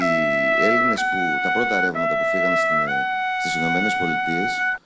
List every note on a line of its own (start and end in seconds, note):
0.00 0.95 E5
0.97 1.92 F#5
1.94 2.87 E5
2.87 4.77 F#5